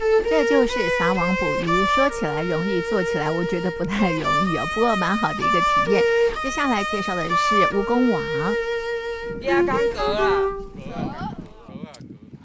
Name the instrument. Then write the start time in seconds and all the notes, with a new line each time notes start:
viola
0.00 A4
0.24 A#4
0.69 B4
1.15 C5
1.67 D5
2.09 A#4
3.97 C5
4.24 D5
4.46 D#5
5.41 D5
5.86 A#4
6.35 D#5
7.29 D5
7.71 A#4
9.47 F4
9.72 A#4
9.97 G#4
10.17 G4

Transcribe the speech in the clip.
这就是撒网捕鱼，说起来容易，做起来我觉得不太容易哦。不过蛮好的一个体验。接下来介绍的是蜈蚣网。压缸格啊，格啊格啊